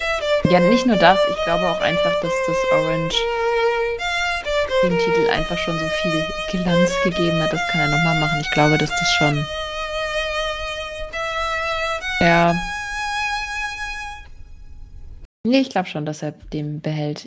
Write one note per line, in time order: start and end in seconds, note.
0.00 0.20 E5
0.20 0.42 D5
0.43 0.87 C5
0.92 1.35 D5
1.35 1.79 D#5
1.79 2.22 D5
2.22 3.11 C5
3.11 3.98 A#4
3.98 4.42 F5
4.44 4.67 D5
4.68 4.89 C5
4.89 5.33 A#4
5.33 6.67 D#5
6.67 6.88 C5
6.88 7.11 C#5
7.11 7.54 D#5
7.54 8.42 F5
8.42 8.87 F#5
8.89 9.32 F5
9.32 11.10 D#5
11.12 12.00 E5
12.00 12.45 F#5
12.47 14.25 G#5